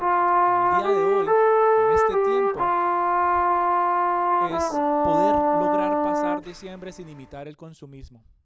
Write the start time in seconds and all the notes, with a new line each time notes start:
0.00 F4
0.83 G4
1.26 A4
2.11 G4
2.58 F4
4.51 E4
4.71 D4